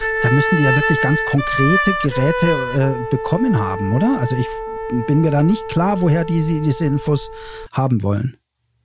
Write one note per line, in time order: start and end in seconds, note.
0.00 1.37 A4
1.37 2.06 D5
2.10 2.79 B4
2.79 7.66 A4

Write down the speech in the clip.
da müssen die ja wirklich ganz konkrete Geräte äh, bekommen haben, oder? Also ich bin mir da nicht klar, woher die diese Infos haben wollen.